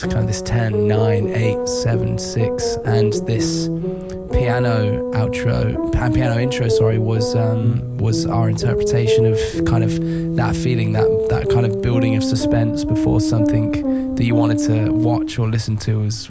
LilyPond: \new Staff \with { instrumentName = "tuba" } { \time 4/4 \tempo 4 = 126 fis4. gis8 ais8 fis8 b4 | fis4 b8 ais8 gis8 fis8 e4 | fis4 b2. | e'8 dis'8 cis'8 b8 a8 fis8 b4 |
b,4 e4 gis4 a4 | e2. a4 | g4 c'4 d'4 dis'4 | d'4 c'4 d'4 dis'4 | }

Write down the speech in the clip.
kind of this 10, 9, 8, 7, 6, and this piano outro pa- piano intro sorry was um was our interpretation of kind of that feeling that that kind of building of suspense before something that you wanted to watch or listen to was